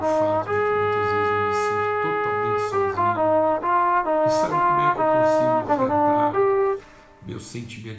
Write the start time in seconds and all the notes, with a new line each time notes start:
0.00 D#4
0.46 G#4
2.71 G4
2.96 F4
3.16 D#4
3.62 F4
4.05 D#4
4.51 F4
4.97 D#4
5.68 D4
5.77 C4
5.88 D4
6.33 G4